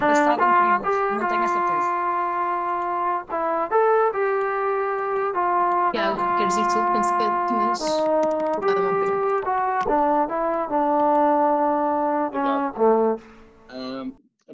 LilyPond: \new Staff \with { instrumentName = "trombone" } { \time 4/4 \tempo 4 = 146 d'4 f'4 g'4 f'4~ | f'1 | e'4 a'4 g'2~ | g'4 f'4. e'8 f'4~ |
f'2. dis'4~ | dis'4 g'2 fis'4 | d'4 e'4 d'2~ | d'2 cis'4 a4 | }